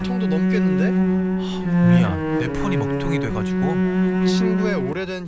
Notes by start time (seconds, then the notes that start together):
0.00 F#3
1.64 F3
2.07 D#3
2.46 C#3
3.28 F#3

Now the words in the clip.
통도 넘겠는데? 미안, 내 폰이 먹통이 돼가지고 친구의 오래된